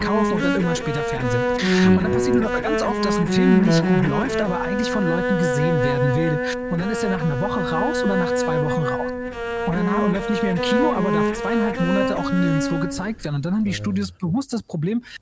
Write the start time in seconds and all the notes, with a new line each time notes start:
0.00 G#3
0.39 C#4
0.62 B3
0.80 A#3
1.21 B3
1.61 F#3
2.02 B2
2.43 B3
2.63 A3
2.86 G#3
3.27 F#3
3.66 E3
3.83 F#3
4.06 G#3
4.26 A3
4.45 B3
6.80 A#3
7.19 B3
9.32 A#3
9.75 G#3
10.16 A#3
10.57 B3
10.94 G#3
11.34 A#3
11.75 C4
12.17 C#4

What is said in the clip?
kaufen und dann irgendwann später Fernsehen. Mhm. Und dann passiert es aber ganz oft, dass ein Film nicht gut läuft, aber eigentlich von Leuten gesehen werden will. Und dann ist er nach einer Woche raus oder nach zwei Wochen raus und dann läuft nicht mehr im Kino, aber darf zweieinhalb Monate auch nirgendwo gezeigt werden. Und dann haben die ja. Studios bewusst das Problem,